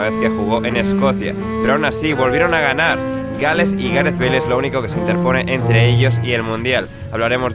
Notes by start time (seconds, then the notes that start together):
0.00 A3
0.71 G3
1.41 A3
2.13 B3
2.80 C4
3.52 G3
3.88 F3
4.24 D#3
4.93 F3
5.59 A#2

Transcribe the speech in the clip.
vez que jugó en Escocia, pero aún así volvieron a ganar. Gales y Gareth Bale es lo único que se interpone entre ellos y el Mundial. Hablaremos